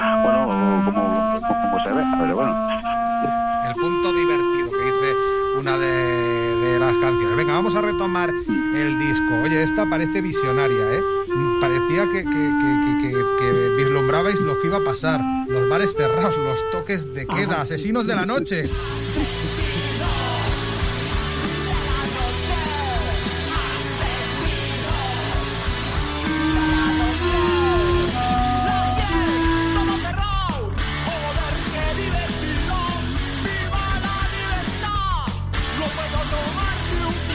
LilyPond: \new Staff \with { instrumentName = "clarinet" } { \time 4/4 \tempo 4 = 64 a8 g8 a8 ais8 c'8 a8 ais4 | f'4 g'4 f'2~ | f'4 dis'2 g'4 | f'4 d'4 g'2 |
c'8 g'8 a'4 g'2~ | g'1~ | g'1 | dis'4 f'4 b4 e'4 | }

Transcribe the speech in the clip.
bueno, o como, como se ve, pero bueno. El punto divertido que dice una de, de las canciones. Venga, vamos a retomar el disco. Oye, esta parece visionaria, ¿eh? Parecía que, que, que, que, vislumbrabais lo que iba a pasar. Los bares cerrados, los toques de queda, asesinos de la noche.